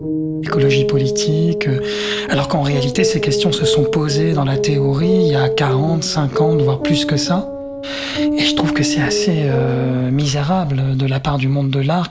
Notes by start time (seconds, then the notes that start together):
0.00 D#3
0.48 G#3
2.27 C#4
2.71 B3
2.95 A3
3.17 G#3
3.60 A3
4.08 G#3
4.29 F#3
4.50 G#3
5.00 A3
5.65 G3
5.86 F#3
6.32 A3
6.80 D4
7.24 C#4
8.14 D4
9.04 G#3
9.49 A#3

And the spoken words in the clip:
écologie politique, alors qu'en réalité, ces questions se sont posées dans la théorie il y a 40, 50, voire plus que ça. Et je trouve que c'est assez euh, misérable de la part du monde de l'art